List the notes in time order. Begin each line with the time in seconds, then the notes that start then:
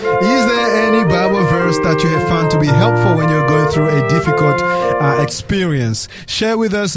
0.00 A3 F4 C5 F5
0.54 A#3 A#4 D5
0.84 A3
1.05 G3 D#4 D#5
1.34 F3 F4 D5
1.58 D#3 G4 C5
2.12 F3 F4 A4
2.40 D#4
2.65 A#2 D4 F4 A#4
3.16 A#3 F4 A#4 D5
3.47 A3
3.72 G3 G4 E5
4.24 A3 F4 C5 F5
4.52 F3
4.80 A#3 D5
5.02 A#4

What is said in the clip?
is there any Bible verse that you have found to be helpful when you're going through a difficult uh, experience? Share with us.